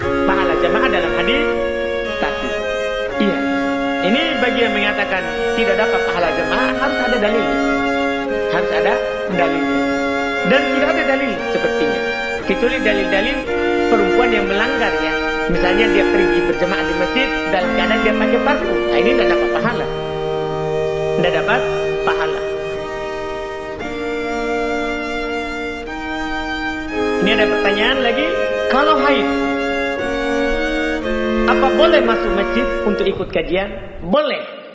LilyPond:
<<
  \new Staff \with { instrumentName = "violin" } { \time 4/4 \tempo 4 = 58 cis''2 dis''4 f''4~ | f''4 fis''4 gis''8 fis''8 f''4 | dis''4 f''2 g''4 | gis''4 f''4 g''4 gis''4 |
g''4 f''8 dis''8 d''4 dis''4~ | dis''2. f''4~ | f''4 g''4 gis''4 dis''4 | f''4 fis''4 dis''4 cis''4 | }
  \new Staff \with { instrumentName = "clarinet" } { \time 4/4 gis'4 ais'8 cis''4 c''8 cis''4~ | cis''2 dis''4. cis''8 | c''4 cis''2. | c''4 ais'2.~ |
ais'4 c''4 ais'2~ | ais'1~ | ais'2 gis'4 c''4 | cis''2 c''4 ais'4 | }
  \new Staff \with { instrumentName = "viola" } { \time 4/4 f'2 gis'2~ | gis'4 ais'4 gis'2~ | gis'2. ais'4 | dis'4 f'4 dis'4 f'4 |
dis'4 c'4 f'4 g'4~ | g'2. d'4~ | d'4 dis'2 gis'4~ | gis'4 cis'8 dis'8 f'2 | }
  \new Staff \with { instrumentName = "double bass" } { \time 4/4 cis'8 c'8 ais4 gis4 cis'4 | c'4 ais4 c'4 cis'4 | gis4 cis'4 c'4 ais4 | c'4 d'4 dis'4 d'4 |
dis'4 a4 ais4 dis4~ | dis2 dis'4 ais4~ | ais4 dis'4 c'4 gis4 | cis'4 ais4 a4 ais4 | }
>>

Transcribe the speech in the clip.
pahala jamaah dalam hadis tadi. Iya. Ini bagi yang mengatakan tidak dapat pahala jamaah harus ada dalilnya. Harus ada dalilnya. Dan tidak ada dalil sepertinya. Kecuali dalil-dalil perempuan yang melanggar ya Misalnya dia pergi berjemaah di masjid dalam keadaan dia pakai parfum. Nah, ini tidak dapat pahala. Tidak dapat pahala. Ini ada pertanyaan lagi. Kalau haid. Apa boleh masuk masjid untuk ikut kajian? Boleh.